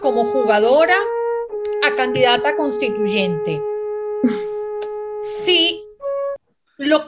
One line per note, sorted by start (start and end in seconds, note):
0.01 0.76 G#4
0.78 1.49 A#4
1.49 5.99 G#4
6.00 6.36 C#5